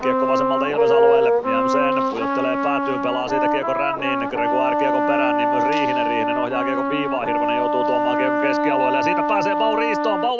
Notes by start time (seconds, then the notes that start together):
0.00 C4
0.74 A#3
1.42 C4
2.18 C#4
3.27 D4
3.61 E4
3.97 C#4
4.35 D4
6.50 C#4
7.23 D4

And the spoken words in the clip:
kiekko vasemmalta Ilves-alueelle. Jämseen pujottelee päätyyn, pelaa siitä kiekon ränniin. Gregoire kiekon perään, niin myös Riihinen. Riihinen ohjaa kiekon viivaa. Hirvonen joutuu tuomaan kiekon keskialueelle ja siitä pääsee Bau Riistoon. Bau